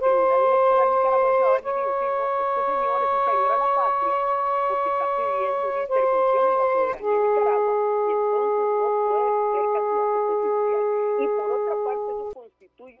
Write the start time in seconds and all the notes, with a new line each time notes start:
0.00 C5
1.62 C#5
5.88 C5
6.98 G#4